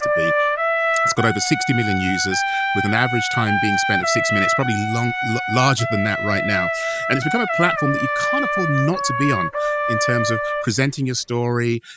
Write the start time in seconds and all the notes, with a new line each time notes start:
0.00 D5
0.56 E5
1.16 F#5
2.31 G5
2.88 F#5
3.46 G5
4.02 E5
4.61 F#5
5.78 E5
7.21 F#5
7.48 E5
7.76 D5
8.93 C#5
9.53 D5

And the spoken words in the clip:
to be. It's got over 60 million users with an average time being spent of six minutes, probably long, l- larger than that right now. And it's become a platform that you can't afford not to be on in terms of presenting your story